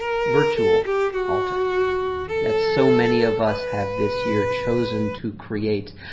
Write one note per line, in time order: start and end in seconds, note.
0.00 0.55 A#4
0.55 0.84 A4
0.85 1.12 G4
1.12 2.28 F#4
2.28 3.43 A4
3.46 5.18 B4